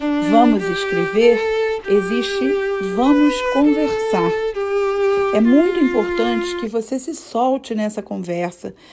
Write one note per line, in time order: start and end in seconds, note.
0.00 0.59 D4
0.59 1.19 G4
1.19 1.80 A4
1.84 3.03 G4
3.03 3.64 B4
3.64 4.54 A4
4.54 5.44 G4
5.44 6.65 F4